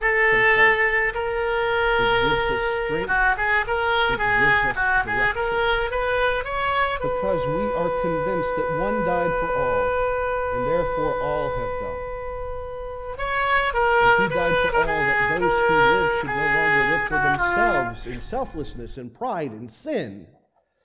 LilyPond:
\new Staff \with { instrumentName = "oboe" } { \time 4/4 \tempo 4 = 107 a'2 ais'2~ | ais'4. fis'8 gis'8 ais'4 gis'8~ | gis'8 fis'8 gis'8 ais'4 b'4 cis''8~ | cis''8 b'2.~ b'8~ |
b'1~ | b'2.~ b'8 cis''8~ | cis''8 ais'4 b'8. ais'16 gis'4 ais'8~ | ais'4 gis'4. fis'8 f'4 | }